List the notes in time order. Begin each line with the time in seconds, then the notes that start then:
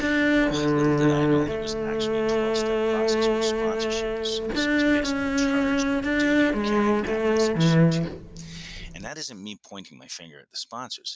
0.00 D4
0.50 D3
1.47 A3
4.54 D4
5.03 C#4
6.03 D4
6.53 G#3
7.06 A3
7.54 E3